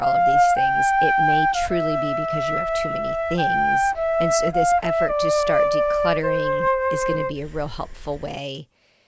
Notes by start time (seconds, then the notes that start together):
0.00 F5
0.55 G5
1.53 F5
1.68 E5
3.37 G5
3.94 E5
4.52 F5
4.82 E5
5.07 D5
6.22 C5